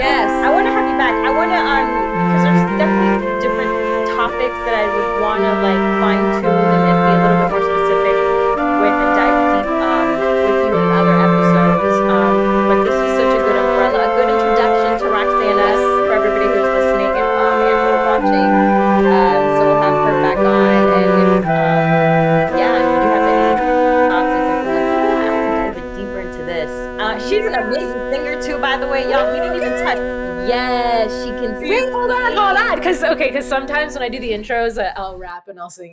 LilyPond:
<<
  \new Staff \with { instrumentName = "flute" } { \time 4/4 \tempo 4 = 56 c''1 | d''4 e''4 f''4 d''4 | f''4 e''4 d''2 | e''4 f''4 d''4 e''4 |
fis''4 g''8. a''4~ a''16 d''4 | g''4 fis''2 e''4 | dis''1~ | dis''1 | }
  \new Staff \with { instrumentName = "flute" } { \time 4/4 g'4 a'4. ais'8 c''4 | ais'2 c''4 ais'4 | d''4. c''4. b'4 | c''2 d''4. c''8~ |
c''4 b'8. c''16 d''8. c''16 b'4 | e''4 c''4 b'4 g'8 a'8 | b'1~ | b'1 | }
  \new Staff \with { instrumentName = "clarinet" } { \time 4/4 e'2 f'2~ | f'4 g'4 a'4 g'4 | d'4 e'8 g'8 a'4 g'4~ | g'4 a'4 g'2 |
a'4 d'8 g'4 fis'8 g'4 | b'4 e'4 dis'4 e'4 | fis'1~ | fis'1 | }
  \new Staff \with { instrumentName = "cello" } { \time 4/4 c'4 a4 f8 g8 a4 | ais4 g4 f4 ais4 | b4 c'4 f4 g4 | c'8 b8 a4 b4 c'4 |
a4 g4 d4 g8 fis8 | e4 b8 a8 b8 c'4. | b1~ | b1 | }
>>